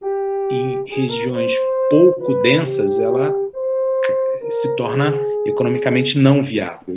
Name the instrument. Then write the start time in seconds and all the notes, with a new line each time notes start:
horn
0.01 G4
0.90 G#4
1.09 A#4
1.33 C5
2.20 B4
2.63 G4
3.53 C5
4.40 A#4
4.81 G#4